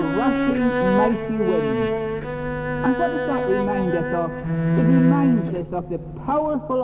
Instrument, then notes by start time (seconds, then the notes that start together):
cello
0.00 C#4
0.57 B3
1.11 A3
2.23 B3
4.43 E3